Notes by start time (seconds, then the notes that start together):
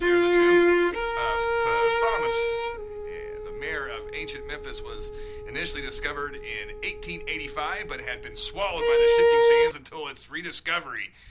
0.00 F4
0.93 A#4
2.76 G#4
8.79 A#4